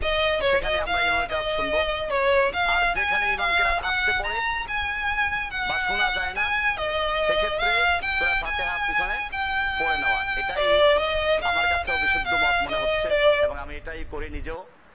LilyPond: \new Staff \with { instrumentName = "violin" } { \time 4/4 \tempo 4 = 142 dis''4 cis''8 dis''8 f''4 dis''4~ | dis''4 cis''4 f''4 gis''4 | f''4 fis''4 ais''4 gis''4~ | gis''4 fis''2 gis''4 |
dis''2 f''4 g''4 | gis''2 g''2~ | g''4 d''4 dis''4 f''4 | g''4 f''4 dis''4 d''4 | }